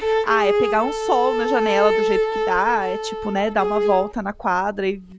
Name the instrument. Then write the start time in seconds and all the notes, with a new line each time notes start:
violin
0.00 A4
0.27 G#4
0.80 A4
3.56 G#4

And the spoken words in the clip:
ah, é pegar um sol na janela do jeito que dá, é tipo, né, dar uma volta na quadra e